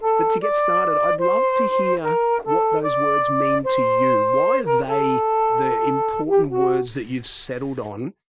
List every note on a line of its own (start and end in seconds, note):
0.00 0.40 A4
0.40 1.18 D5
1.18 1.99 C5
2.01 2.42 A#4
2.44 2.81 A4
2.81 3.62 D5
3.63 4.63 C5
4.63 4.83 A#4
4.87 6.25 A4
6.25 6.45 G4
6.48 6.88 F#4